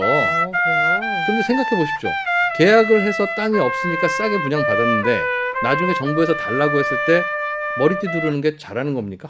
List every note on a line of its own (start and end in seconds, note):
0.00 0.50 E5
0.52 1.01 F5
1.01 1.49 G5
1.49 1.99 A5
2.04 2.26 G5
2.26 2.50 F5
2.50 3.51 E5
3.52 4.53 C5
4.54 5.03 D5
5.03 5.53 B4
5.53 6.04 C5
6.04 8.05 D5
8.05 8.31 E5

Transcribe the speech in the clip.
어, 그래요. 그런데 생각해 보십시오. 계약을 해서 땅이 없으니까 싸게 분양 받았는데 나중에 정부에서 달라고 했을 때 머리띠 두르는 게 잘하는 겁니까?